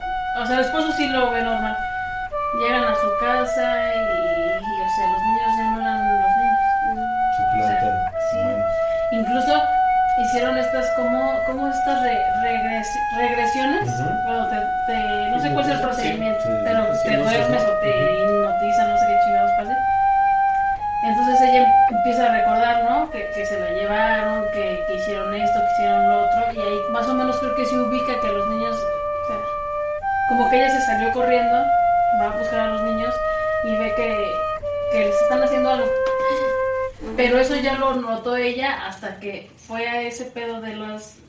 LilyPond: \new Staff \with { instrumentName = "flute" } { \time 4/4 \tempo 4 = 52 fis''2 d''4 e''4 | a''4 g''4 fis''4 e''4 | fis''4 e''4 fis''4 gis''4 | fis''2 e''4 dis''4 |
f''4 g''4 gis''8 g''8 f''4 | dis''2 f''4 d''4~ | d''2 g''4 f''4 | dis''2 d''4 c''4 | }